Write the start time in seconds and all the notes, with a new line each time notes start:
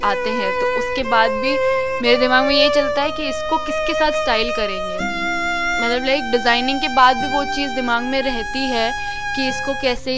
0.00 B4
1.03 C5
2.04 D5
3.01 D#5
4.98 F5
5.95 G5
7.96 G#5